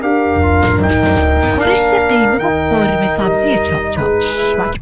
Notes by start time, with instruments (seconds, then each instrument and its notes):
0.00 tuba D4, trombone G4, horn A#4, trumpet F5
0.41 trombone F4
0.80 trombone D#4, tuba D#4, trumpet G5
1.60 tuba A#3, trombone D4, trumpet F5
2.37 tuba D#3, trombone D#4, trumpet G5
3.19 tuba G3, trumpet D#5
3.96 tuba G#3, horn G#4, trumpet B4
4.36 trombone E4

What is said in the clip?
خورشت قیمه و قرمه سبزی چاپ چاپ. چشمک